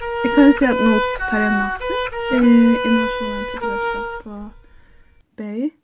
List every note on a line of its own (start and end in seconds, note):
0.00 0.60 A#4
0.61 1.19 B4
1.19 1.79 F#4
1.79 2.09 B4
2.11 2.41 A#4
2.42 3.61 B4
3.61 4.21 A#4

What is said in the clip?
Jeg kan jo si at nå tar jeg en master i innovasjon og entreprenørskap på BI.